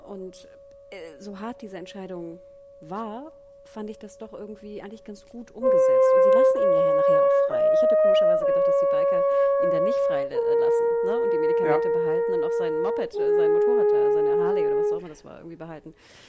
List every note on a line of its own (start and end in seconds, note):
0.00 5.61 C#5
5.61 6.55 C5
6.55 7.48 C#5
7.50 8.41 D#5
8.41 10.29 C#5
10.33 13.13 A#4
13.13 15.01 G#4